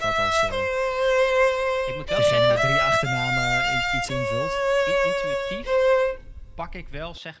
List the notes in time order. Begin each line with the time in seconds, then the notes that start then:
0.00 E5
0.50 C5
2.07 D5
2.56 E5
3.04 F5
4.09 C#5
5.65 C5